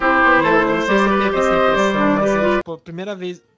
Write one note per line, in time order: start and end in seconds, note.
0.00 0.22 C4
0.00 0.88 E4
0.00 0.43 G4
0.00 0.87 C5
0.24 0.43 B3
0.43 0.86 A3
0.43 0.65 A4
0.68 1.09 C5
0.87 1.31 G3
0.87 1.96 G4
0.87 1.30 D5
1.09 1.31 B4
1.32 1.75 C4
1.32 2.19 C5
1.32 1.74 D#5
1.74 2.61 G3
1.74 2.61 D5
1.96 2.18 D4
2.20 2.41 G4
2.20 2.61 B4
2.41 2.61 F4